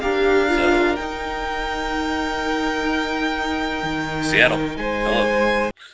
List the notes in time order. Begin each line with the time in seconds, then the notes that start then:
0.00 D4 G4 A#4 F5
0.49 F4
0.95 D#4 G5
3.83 D#3
4.76 G#3 C5 G#5